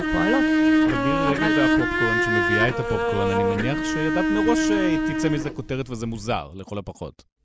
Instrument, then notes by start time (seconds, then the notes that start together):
cello
0.00 D#4
0.91 C#4
1.37 D#4
1.79 F4
2.69 A#3
3.61 D#4